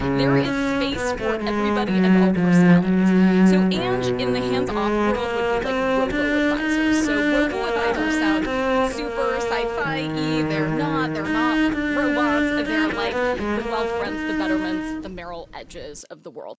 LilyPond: \new Staff \with { instrumentName = "cello" } { \time 4/4 \tempo 4 = 128 cis4 cis'4 b8 a8 gis4 | fis4 f4 fis2 | b,2 gis4 ais4 | c'4 d'4 dis'4 d'4 |
ais4 dis'4 c'4 ais4~ | ais4 dis2. | dis'4 d'2 dis'8 ais8 | b8 gis8 ais4 dis'2 | }